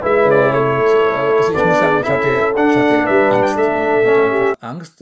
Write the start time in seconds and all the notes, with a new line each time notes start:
0.00 G#3 E4 B4 E5
0.30 D5
0.51 A3 A4 C#5
1.53 B3 D4 D5
1.78 G#4
2.02 C#4 E4 A4 E5
2.55 D4 F#5
3.03 G3 B4 E5
3.33 F#5
3.42 G5
3.55 A3 A4 E5
4.04 C#4
4.30 G4